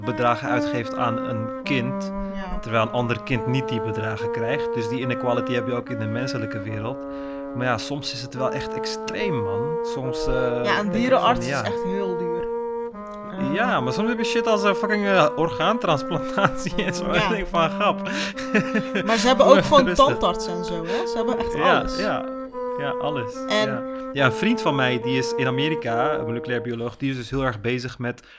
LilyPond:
\new Staff \with { instrumentName = "bassoon" } { \time 4/4 \tempo 4 = 72 dis'8 d'8 c'4 g4 gis4 | a4 ais4 c'4 cis'4 | cis2 a4 ais4 | dis4 f4 ais4. gis8 |
g8 a8 ais4 b4 c'4 | f4 g4 c'4 g4 | a4 ais4 c'4 b4 | c'4 a4 ais4 dis4 | }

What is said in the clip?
bedragen uitgeeft aan een kind, ja. terwijl een ander kind niet die bedragen krijgt. Dus die inequality heb je ook in de menselijke wereld. Maar ja, soms is het wel echt extreem, man. Soms. Uh, ja, een dierenarts is echt heel duur. ja, maar soms heb je shit als een fucking uh, orgaantransplantatie en zo. Ja. ik denk van grap. Maar ze hebben ook gewoon tandarts en zo, hè? Ze hebben echt alles. Ja, ja, alles. En... Ja. ja, een vriend van mij, die is in Amerika, een moleculair bioloog, die is dus heel erg bezig met...